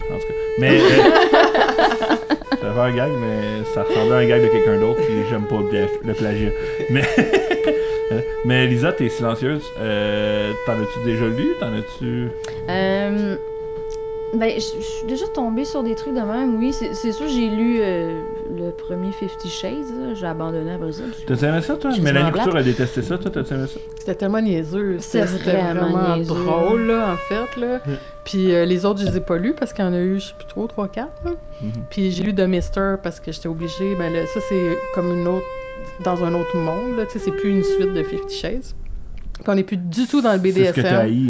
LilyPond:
\new Staff \with { instrumentName = "viola" } { \time 4/4 \tempo 4 = 50 a'2 b'4 a'4~ | a'8 gis'8 a'2. | b'2 a'2~ | a'1~ |
a'1~ | a'2 cis''4 d''4~ | d''1 | c''2 b'4 g'4 | }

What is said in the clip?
En tout cas. Mais. euh, J'allais faire un gag, mais ça ressemblait à un gag de quelqu'un d'autre, puis j'aime pas le, pla- le plagiat. Mais. mais Lisa, t'es silencieuse. Euh, T'en as-tu déjà lu? T'en as-tu? Euh, ben, je suis déjà tombée sur des trucs de même, oui. C'est c'est sûr, j'ai lu euh, le premier Fifty Shades, j'ai abandonné après ça. T'as aimé ça, toi? Mélanie Couture a détesté ça, toi, t'as aimé ça? C'était tellement niaiseux. C'est C'était vraiment vraiment, niaiseux, drôle, là, en fait. Là. Puis euh, les autres, je les ai pas lus parce qu'il y en a eu, je sais plus trop, 3-4. Mhm. Puis j'ai lu The Mister parce que j'étais obligée. Ben, là, ça, c'est comme une autre. dans un autre monde, là. Tu sais, c'est plus une suite de Fifty Shades. Puis on n'est plus du tout dans le C'est ce que t'as BDSM.